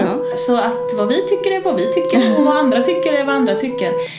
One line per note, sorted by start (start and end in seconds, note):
0.00 1.62 B4
1.62 3.25 C5
3.25 3.67 A4
3.67 4.06 B4